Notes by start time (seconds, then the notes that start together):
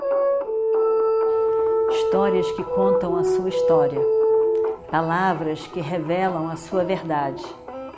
0.00 C#5
0.45 A4
2.66 B4
3.04 F#4
3.50 B4
3.92 A4